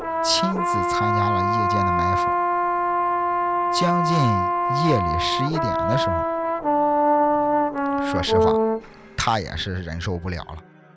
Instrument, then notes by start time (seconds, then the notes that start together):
trombone
0.00 E4
0.56 F4
5.53 E4
6.62 D4
7.72 C#4
8.25 A3